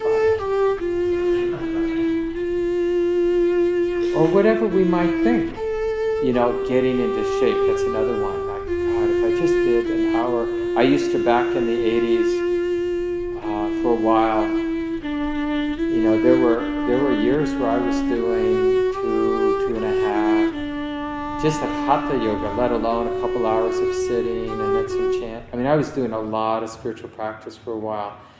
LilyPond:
\new Staff \with { instrumentName = "viola" } { \time 4/4 \tempo 4 = 76 a'8 g'8 f'4 e'4 f'4~ | f'2 e'4 a'4 | g'2. f'4~ | f'8 e'8 f'2.~ |
f'4 e'2 d'4 | e'4 d'4 cis'4 fis'4 | g'4 fis'8 e'8 d'2~ | d'4 fis'2 g'8 fis'8 | }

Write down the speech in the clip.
Oh, yeah. or whatever we might think you know, getting into shape. That's another one. Like, God, if I just did an hour. I used to, back in the 80s, uh, for a while, you know, there were, there were years where I was doing two, two and a half, just of hatha yoga, let alone a couple hours of sitting and then some chant. I mean, I was doing a lot of spiritual practice for a while.